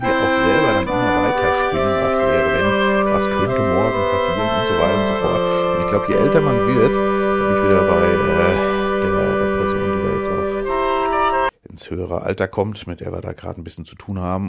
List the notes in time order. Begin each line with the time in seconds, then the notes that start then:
0.00 C4 E4 C5 G5
0.84 B3 D4 D5 F#5
1.33 G4
1.72 C4 E5
2.18 C5
2.59 G3 D5
3.05 B4
3.46 C4 C5 E5
3.91 B3
4.35 A3 A4
4.80 G3
5.19 F3 D5
6.07 G3 G4 B4
10.64 E4 C5 A#5
11.11 D5
11.32 C5